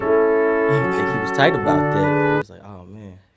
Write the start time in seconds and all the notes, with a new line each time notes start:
0.00 A3 C#4 E4 A4
0.80 F#3 F#4
1.62 D3 D4
2.02 G#4 B4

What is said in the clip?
I think he was tight about that. He was like, oh man.